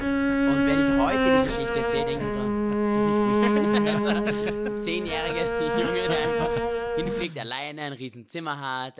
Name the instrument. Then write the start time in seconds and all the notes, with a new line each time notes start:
cello
0.00 C#4
1.08 C4
1.48 A#3
2.19 G#3
5.07 A#3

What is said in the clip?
Und wenn ich heute die Geschichte erzähle, denke ich mir so, ist das nicht weird? Also, ein zehnjähriger Junge, der einfach hinfliegt, alleine ein riesen Zimmer hat.